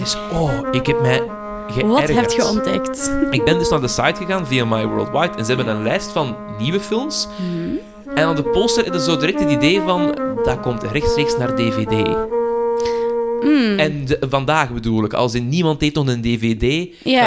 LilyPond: \new Staff \with { instrumentName = "bassoon" } { \time 4/4 \tempo 4 = 142 gis4 cis'8 c'8 ais4 gis4~ | gis4 ais4 c'4 cis'4 | ais4 gis2.~ | gis1~ |
gis2. cis'4 | ais4 c'4 d'4 dis'8 d'8 | c'8 ais8 gis4 ais4 c'4 | a4 ais2. | }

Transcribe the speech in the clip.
is- oh, ik heb mij geërgerd. Wat heb je ontdekt? Ik ben dus naar de site gegaan, VMI Worldwide, en ze hebben een lijst van nieuwe films. En aan de poster is er zo direct het idee van, dat komt rechtstreeks naar DVD. Mm, En de- vandaag bedoel ik, als in niemand heeft nog een DVD, Ja.